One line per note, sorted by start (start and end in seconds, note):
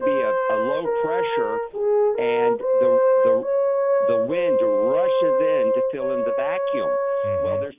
0.00 0.84 C5
0.84 1.69 A#4
1.73 2.14 G#4
2.14 2.57 A#4
2.59 3.42 C5
3.42 4.28 C#5
4.29 5.97 C5
5.97 7.68 C#5